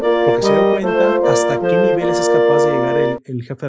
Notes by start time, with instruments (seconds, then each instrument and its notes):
0.00 bassoon A#3, horn F4 A#4, clarinet D5
0.39 bassoon G3, horn G4, clarinet D#5
0.81 bassoon A3, horn F4 C5, clarinet C5
1.21 bassoon A#3, clarinet D5
1.38 horn A#4
1.60 bassoon F3, horn A4, clarinet C5
1.99 bassoon A#3, horn A#4, clarinet D5